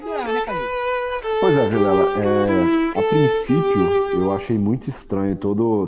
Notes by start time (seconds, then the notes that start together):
0.00 G#4
0.26 A4
0.47 B4
1.22 A4
1.72 G4
2.23 F#4
2.47 E4
2.95 A4
3.48 G4